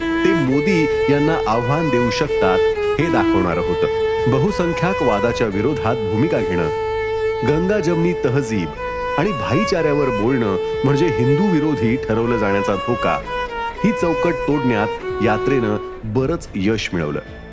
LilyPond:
\new Staff \with { instrumentName = "violin" } { \time 4/4 \tempo 4 = 120 e'4 a'2 b'4~ | b'8 a'4 gis'8 e'4 a'4~ | a'4 b'2 a'4~ | a'1~ |
a'4. b'4 cis''4 b'8~ | b'8 a'2.~ a'8~ | a'8 b'4 cis''4 b'8 ais'8 b'8~ | b'4 ais'4 fis'2 | }